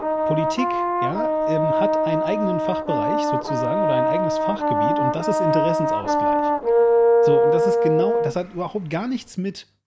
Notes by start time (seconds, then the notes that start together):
0.00 D#4
0.56 F4
1.13 D#4
2.85 D4
3.47 D#4
4.58 D4
5.17 D#4
6.05 D4
6.62 A#3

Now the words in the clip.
Politik, ja, ähm, hat einen eigenen Fachbereich sozusagen oder ein eigenes Fachgebiet und das ist Interessensausgleich. So, und das ist genau, das hat überhaupt gar nichts mit